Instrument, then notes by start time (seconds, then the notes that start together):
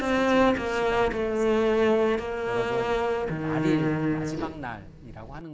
cello
0.00 C4
0.57 A#3
1.12 A3
2.18 A#3
3.29 D#3